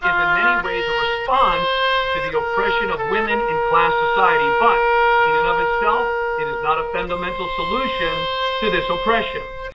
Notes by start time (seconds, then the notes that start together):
0.01 F4
0.63 A#4
1.32 C5
2.33 A#4
2.97 A4
3.29 A#4
7.07 C5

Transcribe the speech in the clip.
is in many ways a response to the oppression of women in class society, but in and of itself, it is not a fundamental solution to this oppression.